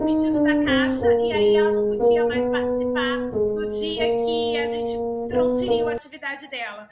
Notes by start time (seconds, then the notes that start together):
0.00 D#4
0.33 D4
0.67 C4
1.01 A#3
1.32 G#3
1.99 A#3
2.32 B3
3.32 G#3
3.96 A#3
5.32 B3
5.67 A#3